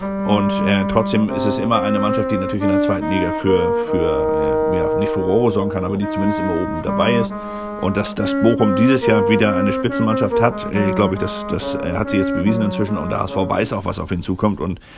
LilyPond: \new Staff \with { instrumentName = "bassoon" } { \time 4/4 \tempo 4 = 140 g2. c4 | c'2 d'4 dis'4 | ais4 dis2.~ | dis2 dis'2 |
g4 gis2 cis'4 | c'4 ais4 c'4 cis'8 c'8 | ais8 gis8 fis4 gis4 cis4 | cis'4 fis4 gis4 cis4 | }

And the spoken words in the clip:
Und äh, trotzdem ist es immer eine Mannschaft, die natürlich in der zweiten Liga für, für äh, ja, nicht Furore sorgen kann, aber die zumindest immer oben dabei ist. Und dass, dass Bochum dieses Jahr wieder eine Spitzenmannschaft hat, äh, ich glaube, das, das äh, hat sie jetzt bewiesen inzwischen und der HSV weiß auch, was auf ihn zukommt und